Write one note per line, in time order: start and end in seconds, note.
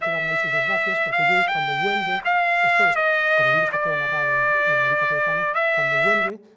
0.01 1.12 E5
1.12 1.47 F5
1.47 2.21 G5
2.24 2.95 F5
2.95 3.69 D#5
3.71 5.54 D5
5.54 6.28 E5